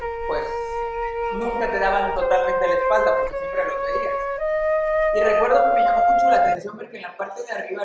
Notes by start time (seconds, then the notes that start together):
0.00 A#4
2.20 C5
3.31 C#5
4.38 D#5
5.48 F5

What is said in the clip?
pues nunca te daban totalmente la espalda porque siempre los veías. Y recuerdo que me llamó mucho la atención ver que en la parte de arriba